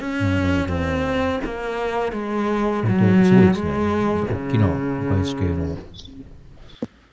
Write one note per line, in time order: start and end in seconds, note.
0.00 0.68 C#4
0.68 1.40 C4
1.44 2.12 A#3
2.12 2.83 G#3
2.88 3.55 F#3
3.55 4.26 G#3
4.32 5.75 C#3